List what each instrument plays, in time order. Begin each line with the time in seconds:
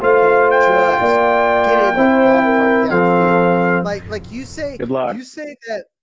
0.00 tuba A3, trombone F4, horn C5, trumpet F5
0.50 trumpet G5
1.00 tuba A#3, horn D5
1.94 tuba C4, trombone E4, horn C5
2.43 horn A#4
2.89 tuba F3, trombone C4, horn A4, trumpet F5